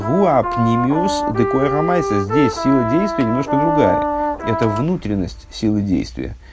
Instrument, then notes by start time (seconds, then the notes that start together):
trombone
0.00 E4
0.43 F4
0.93 D4
1.34 G4
2.29 A4
2.55 E4
3.46 D4
4.39 E4